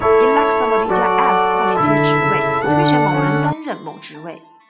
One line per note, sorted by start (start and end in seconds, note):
0.00 0.87 A3
0.00 0.88 E4
0.00 3.53 A4
0.00 0.88 C#5
0.87 1.76 F#3
0.87 1.76 F#4
0.87 1.76 D5
1.76 2.20 D3
1.76 2.64 E4
1.76 2.62 E5
2.20 2.64 C#3
2.62 3.53 D3
2.62 3.10 D4
2.62 3.50 F#5
3.10 3.53 C#4